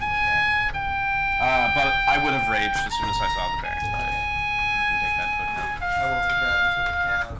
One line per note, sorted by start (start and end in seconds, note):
0.00 0.72 G#5
0.73 2.90 G5
2.90 3.62 A#5
3.64 5.80 G#5
5.80 7.25 F5